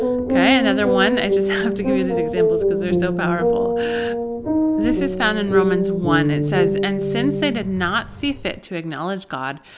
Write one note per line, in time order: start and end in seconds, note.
0.00 0.26 B3
0.28 0.80 C4
0.84 1.27 B3
1.27 1.79 G3
1.84 2.09 C4
2.09 2.35 A#3
2.35 2.59 A3
2.59 2.85 G3
2.90 3.39 F3
3.39 4.43 A#3
4.45 4.95 D#4
4.95 5.47 F#3
5.49 6.01 G3
6.03 6.52 D3
6.52 7.57 G3